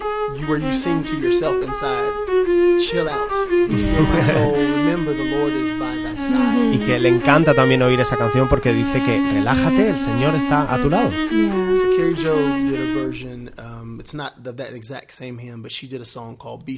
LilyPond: \new Staff \with { instrumentName = "viola" } { \time 4/4 \tempo 4 = 146 gis'4 dis'8 c'8 cis'8 dis'8 f'8 fis'8 | gis'4. fis'8 f'4 ais'8 gis'8 | g'8 f'8 dis'2 d'4 | dis'2. cis'4~ |
cis'8 dis'8 f'8 cis'8 ais'4 gis'4~ | gis'4 cis'2 c'4 | cis'2 b8 cis'8 dis'8 e'8 | fis'4. e'16 dis'16 cis'4 dis'4 | }